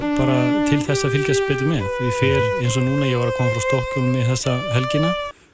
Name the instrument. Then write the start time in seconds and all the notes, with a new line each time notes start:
violin
0.00 D4
0.86 G4
1.79 B4
2.63 C5
4.43 D5